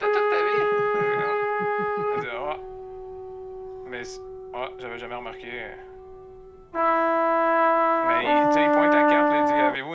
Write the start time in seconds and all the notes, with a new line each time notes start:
0.02 G#4
2.25 F#4
6.74 E4
8.25 D4